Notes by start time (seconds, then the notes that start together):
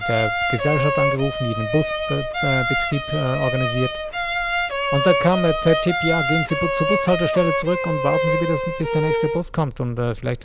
0.00 F5
0.58 C#5
1.18 D#5
2.33 F5
2.91 D#5
4.12 F5
4.70 C#5
5.31 D#5
5.88 F5
6.49 C#5
7.07 D#5
7.35 C#5
7.64 C5
8.82 A#4